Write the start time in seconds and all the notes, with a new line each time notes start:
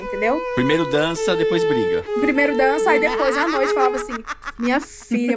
0.00 B4
1.15 A4
2.06 G#4
2.34 A4
3.51 G#4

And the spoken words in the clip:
entendeu? Primeiro dança, depois briga. Primeiro dança, aí depois à noite falava assim: Minha filha,